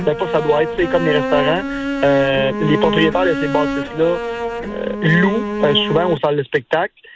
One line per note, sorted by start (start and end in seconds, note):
0.00 0.77 A#3
0.81 1.56 C4
1.56 2.33 C#4
2.35 3.12 G#3
3.12 3.86 C#4
3.86 4.63 A#3
4.64 6.17 G#3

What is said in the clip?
Ben, pas ça doit être, c'est comme les restaurants. les propriétaires de ces bâtisses-là louent souvent aux salles de spectacle.